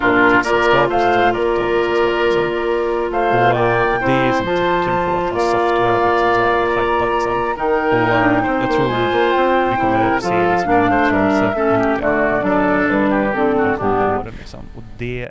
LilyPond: <<
  \new Staff \with { instrumentName = "flute" } { \time 4/4 \tempo 4 = 135 ais'4 d''4 f''4 d''4~ | d''2. f''4 | g''2 a''2 | f''2. ais''4~ |
ais''4 g''2. | gis''4 g''2 f''4~ | f''4 e''2 d''4~ | d''4 b'4 a'4 g'4 | }
  \new Staff \with { instrumentName = "oboe" } { \time 4/4 f'4 ais'4 c''4 ais'4~ | ais'2. c''4 | d''4 c''2. | d''1~ |
d''4 ais'2 c''4~ | c''2~ c''8 ais'8 a'4 | d''8 c''8 ais'4 a'8 g'8 fis'4 | a'4. g'4 fis'8 d'4 | }
  \new Staff \with { instrumentName = "clarinet" } { \time 4/4 d'4 f'2.~ | f'1~ | f'4 e'4 f'2~ | f'1~ |
f'4 dis'2. | f'2 e'4 f'4 | d'2 cis'4 a4 | d'2 c'4 b4 | }
  \new Staff \with { instrumentName = "bassoon" } { \time 4/4 ais,4 ais4 a4 ais4~ | ais2. a4 | ais4 c'4 f2 | ais1~ |
ais4 dis4 dis'8 d'8 c'8 ais8 | gis8 ais8 c'4 c4 f4 | ais8 a8 g4 a4 d4 | fis4 g4 d4 g,4 | }
>>